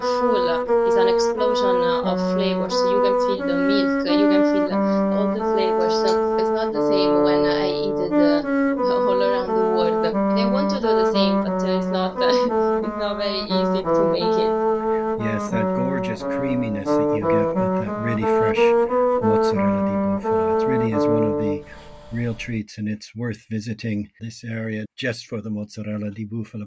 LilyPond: \new Staff \with { instrumentName = "bassoon" } { \time 4/4 \tempo 4 = 89 b4 ais4 b4 fis4 | b4 cis'4 d'4 g4 | a2 d2 | d'8 cis'8 b4 a4 g4 |
a8 g8 fis4 b8 a8 gis4 | fis8 e8 a4. gis8 fis4 | cis4 d8 e8 fis8 gis8 a8 ais8 | b8 a8 g4 a4 d4 | }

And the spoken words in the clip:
full, is an explosion of flavors. So you can feel the milk, you can feel all the flavors. It's not the same when I eat it uh, all around the world. They want to do the same, but it's not. it's not very easy to make it. Yes, that gorgeous creaminess that you get with that really fresh mozzarella di bufala. It really is one of the real treats, and it's worth visiting this area just for the mozzarella di bufala.